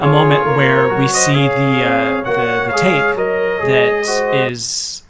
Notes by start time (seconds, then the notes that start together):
0.00 C#4 F4 G#4 C#5
0.44 A#3 A#4
0.88 F#3 F#4
1.13 C5 D#5
1.33 C#4 G#4 C#5 F5
1.78 C4
2.24 A#3 F#4 F#5
2.69 G#3 G#4 F5
3.15 F#3 A#4 D#5
3.59 G#3 G#4
4.06 F#4 C5